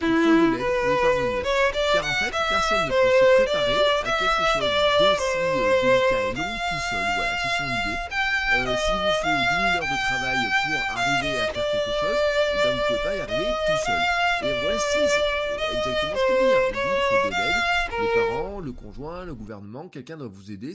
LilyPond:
\new Staff \with { instrumentName = "violin" } { \time 4/4 \tempo 4 = 104 e'4 b'4. cis''8 d''8 fis''8 | e''4 c''4 d''4 e''4 | d''4 c''2 f''4~ | f''2 g''4 dis''4 |
f''4 g''2 f''8 dis''8 | d''2. dis''4 | f''4 d''2 dis''4 | c''4 cis''4 f''4 ais'4 | }